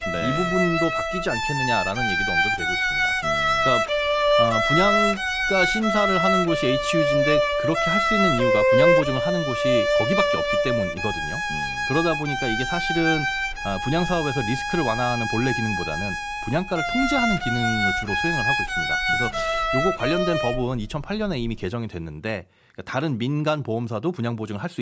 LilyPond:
\new Staff \with { instrumentName = "violin" } { \time 4/4 \tempo 4 = 93 e''2 a''4 g''4 | fis''4 e''4 d''4 e''4 | fis''4 e''4 d''2 | e''4 c''4 d''2~ |
d''4 gis''2 g''4~ | g''4 gis''2.~ | gis''2 f''4 fis''4 | gis''4 fis''4 e''4 dis''4 | }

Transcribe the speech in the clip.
네. 이 부분도 바뀌지 않겠느냐라는 얘기도 언급이 되고 있습니다. 음. 그러니까 어, 분양 가 심사를 하는 곳이 HUG인데 그렇게 할 수 있는 이유가 분양 보증을 하는 곳이 거기밖에 없기 때문이거든요. 음. 그러다 보니까 이게 사실은 아, 분양 사업에서 리스크를 완화하는 본래 기능보다는 분양가를 통제하는 기능을 주로 수행을 하고 있습니다. 그래서 요거 관련된 법은 2008년에 이미 개정이 됐는데 그러니까 다른 민간 보험사도 분양 보증을 할 수